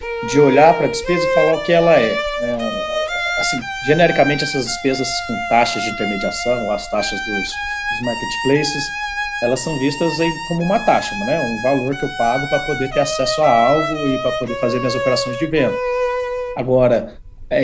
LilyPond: \new Staff \with { instrumentName = "violin" } { \time 4/4 \tempo 4 = 116 ais'2 c''4 d''4~ | d''4 dis''4 f''4 g''4~ | g''4 f''2.~ | f''4. g''4 gis''4 ais''8~ |
ais''8 gis''2 ais''4.~ | ais''8 gis''2~ gis''8 fis''4~ | fis''4 dis''4 e''4 dis''4 | cis''2 b'2 | }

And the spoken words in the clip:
de olhar para a despesa e falar o que ela é. Né? Assim, genericamente, essas despesas com taxas de intermediação, as taxas dos, dos marketplaces, elas são vistas aí como uma taxa, né? um valor que eu pago para poder ter acesso a algo e para poder fazer minhas operações de venda. Agora, é